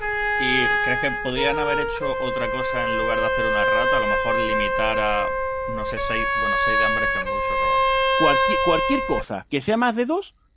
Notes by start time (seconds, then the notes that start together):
0.00 G#4
1.36 A#4
2.00 C5
5.95 C#5
7.25 C5